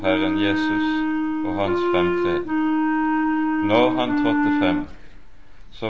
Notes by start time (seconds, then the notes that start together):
0.00 D#4
1.64 F4
2.44 D#4
4.04 D4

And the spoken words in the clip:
Herren Jesus og hans fremtreden. Når han trådte frem, så